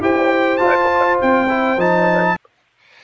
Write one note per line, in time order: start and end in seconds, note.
0.00 0.59 E4
0.00 0.59 G4
0.00 2.37 C5
0.00 0.57 G5
0.57 1.47 F4
0.57 1.19 F4
0.57 1.16 A5
1.21 1.76 C4
1.21 1.80 G5
1.48 1.77 E4
1.76 2.35 F3
1.76 2.37 D#4
1.76 2.37 A5